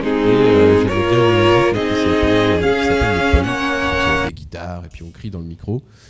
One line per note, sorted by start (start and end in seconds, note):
0.00 0.86 G#3
0.00 0.89 C4
0.00 0.88 D#4
0.00 0.87 G#4
0.87 1.74 A#3
0.87 1.75 F4
0.87 1.74 A#4
0.87 1.73 C#5
1.73 2.60 C4
1.73 2.59 D#4
1.73 3.45 G#4
1.73 2.59 D#5
2.59 4.29 C#4
2.59 3.45 C#4
2.59 3.43 F5
3.43 4.29 A#3
3.43 4.29 C#5
3.43 4.28 F#5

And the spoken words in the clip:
Et j'aimais bien une musique qui s'appelait qui s'appelle le punk. Donc c'est des guitares et puis on crie dans le micro.